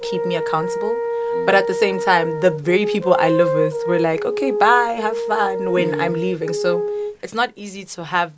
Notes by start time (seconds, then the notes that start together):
0.00 A#4
2.63 G#4
3.00 C5
3.71 A#4
4.12 G#4
4.92 A#4
6.40 G#4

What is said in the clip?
keep me accountable. Mm. But at the same time, the very people I live with were like, okay, bye, have fun when mm. I'm leaving. So it's not easy to have